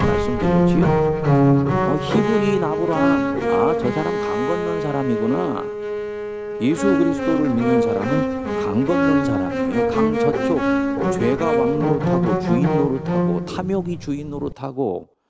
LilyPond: \new Staff \with { instrumentName = "double bass" } { \time 4/4 \tempo 4 = 142 gis4 f4 dis4 cis4 | fis4 gis2 cis'4 | ais4 gis2.~ | gis1 |
cis'4 c'4 ais4 c'4 | gis4 cis'4. c'8 ais8 a8 | ais8 c'8 cis'4 fis8 gis8 ais4 | dis8 f8 fis8 f8 dis4 f4 | }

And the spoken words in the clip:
말씀드렸지요? 어, 히브리인 아브라함. 아, 저 사람 강 건넌 사람이구나. 예수 그리스도를 믿는 사람은 강 건넌 사람이에요. 강 저쪽. 죄가 왕 노릇하고 주인 노릇하고 탐욕이 주인 노릇하고